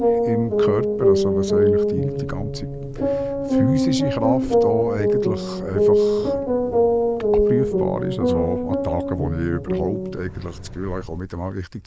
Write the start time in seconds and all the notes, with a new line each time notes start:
0.00 A#3
0.50 G#3
1.01 G3
1.48 G#3
1.96 C#3
3.00 C#4
3.49 C4
3.98 C#4
4.21 C4
4.50 A#3
4.98 G#3
5.23 F#3
5.74 G#3
6.24 C#4
6.46 B3
6.72 A#3
7.21 G#3
7.71 F#3
8.20 B3
8.69 C#4
9.18 C#3
9.67 F#3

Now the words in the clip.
im Körper, also was eigentlich die, die ganze physische Kraft auch eigentlich einfach abrufbar ist. Also an Tagen, wo ich überhaupt eigentlich das Gefühl habe, ich komme nicht einmal richtig